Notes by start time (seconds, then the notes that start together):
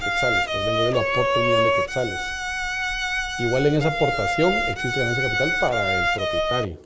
0.00 F5
0.46 D#5
0.93 C#5
1.87 F#5
3.80 F5
4.75 F#5
5.71 F5
6.18 D#5